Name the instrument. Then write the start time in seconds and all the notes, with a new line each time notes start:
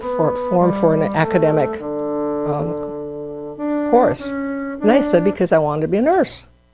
bassoon
0.00 B3
0.58 G3
1.19 A3
1.78 D3
3.56 D4
4.19 C#4
4.79 D4